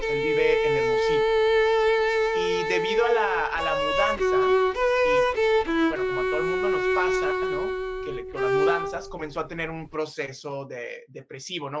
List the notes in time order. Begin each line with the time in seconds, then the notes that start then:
0.00 A4
3.58 C#5
4.18 F#4
4.74 B4
5.35 A4
5.66 E4
5.95 F#4
8.35 G4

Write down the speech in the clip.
Él vive en Hermosillo. Y debido a la, a la mudanza, y bueno, como a todo el mundo nos pasa, ¿no? que con las mudanzas comenzó a tener un proceso de, depresivo, ¿no?